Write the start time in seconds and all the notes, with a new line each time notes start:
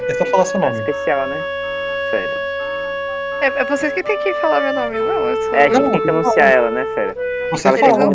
0.00 B4
0.43 C#5
4.03 D5
4.91 A4
7.15 B4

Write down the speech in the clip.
É só falar seu É nome. especial, né? Fera. É, é vocês que tem que falar meu nome, não. Eu sou... É, a gente Não, tem que anunciar ela, né, Fera? Você Fala que Eles não- fala.